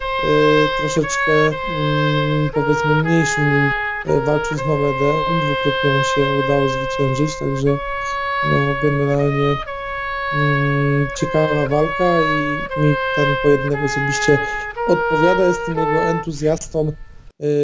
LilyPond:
\new Staff \with { instrumentName = "oboe" } { \time 4/4 \tempo 4 = 118 c''2 cis''4 c''4~ | c''4 ais'4 gis'2 | ais'4 c''2.~ | c''2. cis''4~ |
cis''2 dis''4 cis''4~ | cis''2 c''4 cis''4~ | cis''4 c''2 gis'4~ | gis'4 ais'2 a'4 | }